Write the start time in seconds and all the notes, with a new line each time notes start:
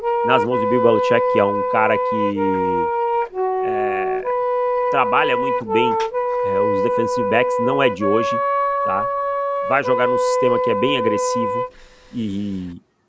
0.00 A#4
0.49 B4
2.34 A#4
3.29 F#4
4.22 B4
5.65 A4
6.11 B4
7.98 C#5
9.82 B4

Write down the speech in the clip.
nas mãos de Bill Belichick, que é um cara que é, trabalha muito bem é, os defensive backs, não é de hoje, tá? Vai jogar num sistema que é bem agressivo e